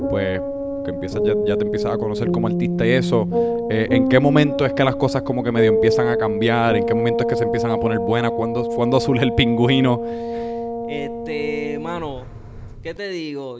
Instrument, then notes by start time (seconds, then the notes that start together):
tuba
0.00 C#4
1.12 G#3
2.23 F3
3.31 A#3
3.89 C4
4.44 C#4
5.54 A3
6.69 A#3